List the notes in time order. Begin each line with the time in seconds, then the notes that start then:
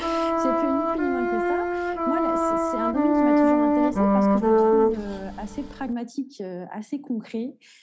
0.00 E4
0.97 F4
1.95 E4
2.93 D4
3.94 G3
4.40 A3